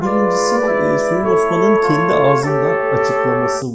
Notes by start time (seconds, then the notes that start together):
0.00 G#3 F4 B4 D5
0.66 E4
1.22 A3 A4 C#5
1.81 F4
2.42 G4 A4 C#5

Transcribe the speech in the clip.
birincisi e, Sülün Osman'ın kendi ağzından açıklaması